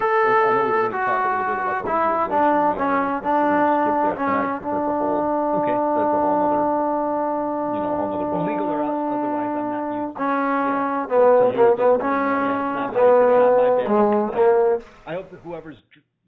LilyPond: \new Staff \with { instrumentName = "trombone" } { \time 4/4 \tempo 4 = 130 a'2 fis'2 | e'4 d'4 cis'4 d'4~ | d'4 cis'4 d'2~ | d'1~ |
d'1~ | d'2 cis'2 | b4 ais8 b8 cis'2 | b2 gis4 ais4 | }